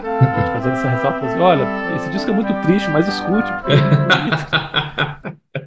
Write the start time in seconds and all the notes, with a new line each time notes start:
0.00 A3 C4 A4 F5
0.31 B3
0.59 C4 G4 E5
0.91 B3
1.20 A3 A4
1.54 G3
1.79 F3 D5
2.11 D3 E5
2.29 F5
2.40 G3 G4 D5
3.03 G2 B3
3.31 F4
3.61 C3 G3 E4 C5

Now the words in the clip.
a gente fazendo essa ressalva, assim, olha, esse disco é muito triste, mas escute, porque é muito bonito.